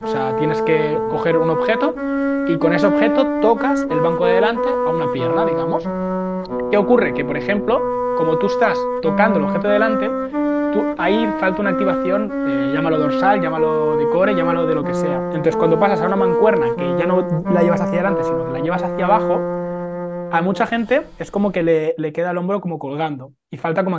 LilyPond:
\new Staff \with { instrumentName = "bassoon" } { \time 4/4 \tempo 4 = 93 a2 b4 cis'4 | d'4. cis'8 b8 ais8 b4 | e4 fis4 b,2 | b2 g4 c'4 |
d'4 dis'4 c'4 cis'4 | c'4 ais4 c'4 f4 | a4 ais4 f4 g4 | e4 f2. | }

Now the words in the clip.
O sea, tienes que coger un objeto y con ese objeto tocas el banco de delante a una pierna, digamos. ¿Qué ocurre? Que, por ejemplo, como tú estás tocando el objeto delante, tú, ahí falta una activación, eh, llámalo dorsal, llámalo de core, llámalo de lo que sea. Entonces, cuando pasas a una mancuerna que ya no la llevas hacia adelante, sino que la llevas hacia abajo, a mucha gente es como que le, queda el hombro como colgando y falta como